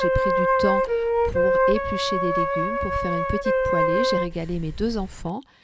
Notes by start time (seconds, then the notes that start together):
0.00 C5
0.87 A#4
1.34 C5
1.73 C#5
3.44 C5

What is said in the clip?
j'ai pris du temps pour éplucher des légumes, pour faire une petite poêlée, j'ai régalé mes deux enfants,